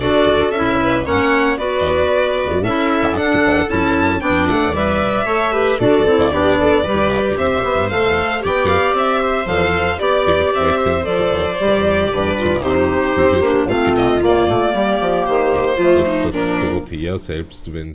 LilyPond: <<
  \new Staff \with { instrumentName = "violin" } { \time 4/4 \tempo 4 = 114 d''4 e''4 fis''4 d''4~ | d''4 e''4 fis''4 a''4 | g''8 fis''8 e''2 d''4~ | d''2 e''4 f''4 |
g''8 f''8 e''4 f''4 d''4 | e''4 d''2. | c''2 f''8 dis''8 d''4~ | d''4 c''2 ais'4 | }
  \new Staff \with { instrumentName = "viola" } { \time 4/4 a'4. b'8 cis''4 b'4~ | b'4 a'2. | d''2 cis''8 b'8 a'4 | g'8 a'8 b'4 c''2 |
d''4. c''4. d''4~ | d''8 c''2~ c''8 b'4 | g'2 f'2 | g'2 f'8 dis'8 d'4 | }
  \new Staff \with { instrumentName = "clarinet" } { \time 4/4 fis'4 e'4 cis'4 fis'4~ | fis'4 e'4 d'4 e'4 | d'4 b'4 a'8 g'8 fis'8 e'8 | d'4 g'2 a'4 |
g'2 a'4 g'4~ | g'4 a'4 g'4. f'8 | dis'4. d'8 c'4 ais4~ | ais2 a4 f4 | }
  \new Staff \with { instrumentName = "bassoon" } { \time 4/4 d'4 cis'4 ais4 b4~ | b4 cis'4 d'4 cis'4 | b8 a8 g4 a4 d'8 c'8 | b4 g4 c'8 b8 a4 |
b4 c'4 f4 b4 | c'4 f4 g4 g,4 | c4 c'8 ais8 a4 ais8 a8 | g8 f8 dis4 f4 ais,4 | }
>>